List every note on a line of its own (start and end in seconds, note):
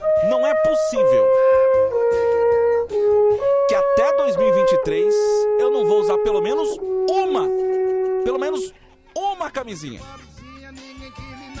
0.00 0.95 D#5
0.95 1.91 C5
1.91 2.88 A#4
2.90 3.38 G#4
3.38 4.35 C#5
4.35 4.83 C5
4.83 6.77 G#4
6.77 8.71 F#4